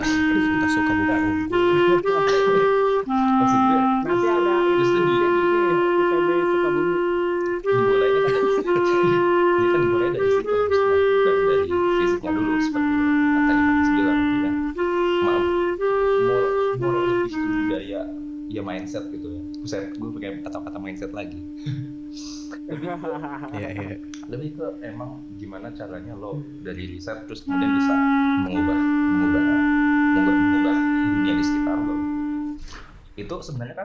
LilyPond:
\new Staff \with { instrumentName = "clarinet" } { \time 4/4 \tempo 4 = 59 dis'4. f'8 g'4 c'4 | f'2.~ f'8 g'8~ | g'8 f'4. g'16 gis'16 g'4 f'8 | dis'8 d'2 f'4 g'8~ |
g'8 f'8 dis'8 d'2~ d'8~ | d'1~ | d'2. cis'4 | d'1 | }